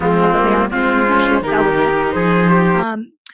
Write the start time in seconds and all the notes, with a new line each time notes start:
0.00 F3 G#3 C4 F4
0.34 G3 A#3
0.70 G#3 C4 F4 C5
1.07 C#4
1.42 D#3 D#4 G4 A#4
2.11 F3 G#4 C5
2.49 G4